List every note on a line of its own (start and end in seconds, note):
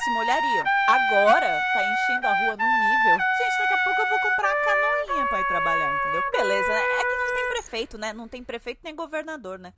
0.00 0.63 A#5
0.65 1.25 G5
1.25 2.20 F#5
2.22 2.53 G5
2.58 3.18 A5
3.18 4.42 F#5
4.42 5.05 D5
5.08 6.32 C#5
6.32 7.58 B4